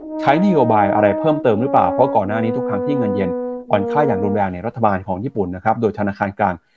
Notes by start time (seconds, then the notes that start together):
0.00 D#4
1.48 C#4
2.21 B3
3.68 A#3